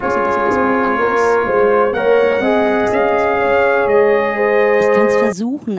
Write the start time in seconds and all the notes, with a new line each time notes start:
0.00 C#4 F4 G#4 C#5
0.50 C4
0.98 A#3 A#4
1.46 G#3 C5
1.92 A#3 A#4 C#5 F#5
2.40 C4 G#4 D#5
2.92 C#4 F5
3.39 C#5
3.86 G#3 D#5
4.36 C5